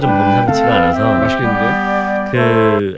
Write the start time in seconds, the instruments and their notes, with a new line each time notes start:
0.00 bassoon G3, clarinet D4, oboe B4, flute G5
0.45 bassoon A3, clarinet C4, oboe A4, flute F5
0.68 bassoon B3
0.92 bassoon C4, oboe G4, flute E5
1.38 bassoon G3, clarinet B3
1.44 flute D5
2.33 clarinet A3, bassoon A3, oboe E4, flute C5